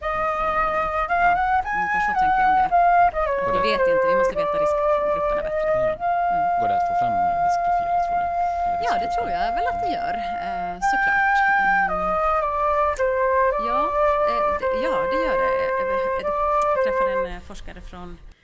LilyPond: \new Staff \with { instrumentName = "flute" } { \time 4/4 \tempo 4 = 111 dis''2 f''8 fis''8 gis''4 | fis''4 f''8. dis''16 cis''4 c''4 | d''2 dis''4 f''4~ | f''1~ |
f''1 | g''2 dis''4 d''4 | c''4 d''2 c''4~ | c''2 d''4 c''4 | }